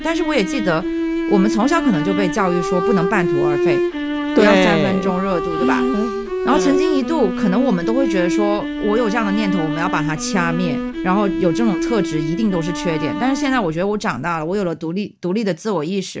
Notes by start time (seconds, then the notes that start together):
0.00 D#4
0.82 E4
1.59 D4
2.36 G4
3.13 F4
3.92 D4
4.70 G4
6.26 F#4
7.01 B3
7.81 E4
8.59 D4
10.15 B3
10.93 E4
12.49 D4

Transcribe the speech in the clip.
但是我也记得，我们从小可能就被教育说不能半途而废，不要三分钟热度，对吧？然后曾经一度，可能我们都会觉得说，我有这样的念头，我们要把它掐灭。然后有这种特质，一定都是缺点。但是现在我觉得我长大了，我有了独立独立的自我意识。